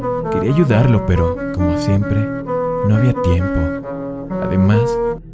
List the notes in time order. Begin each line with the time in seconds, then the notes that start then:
0.00 B3
0.22 A3
0.46 G#3
0.68 F#3
1.13 B3
1.34 C#4
1.57 D4
1.99 C#4
2.45 B3
2.92 C#4
3.13 B3
3.38 C#4
3.81 C#3
4.29 F#3
4.70 A#3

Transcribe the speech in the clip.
Quería ayudarlo, pero, como siempre, no había tiempo. Además,